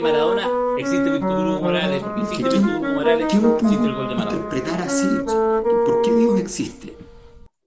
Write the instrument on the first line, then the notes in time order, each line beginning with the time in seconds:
bassoon
0.00 A#3
0.41 B3
0.79 C#4
1.20 F#3
1.60 F3
1.80 F#3
2.00 G#3
2.41 C4
2.61 F4
2.80 C#4
3.02 A#3
3.19 D#4
3.40 D#3
3.62 G#3
4.83 C#4
5.25 A3
5.62 A#3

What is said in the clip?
Maradona, existe Víctor Hugo Morales, porque existe ¿quién- Víctor Hugo Morales, ¿quién pudo existe el gol de Maradona. interpretar así? O sea, ¿Por qué Dios existe?